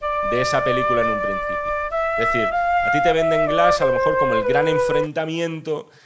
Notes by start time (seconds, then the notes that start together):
0.01 D5
1.91 E5
2.51 F5
3.16 E5
3.46 D5
3.79 C5
4.42 B4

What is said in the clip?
de esa película en un principio. Es decir, a ti te venden Glass a lo mejor como el gran enfrentamiento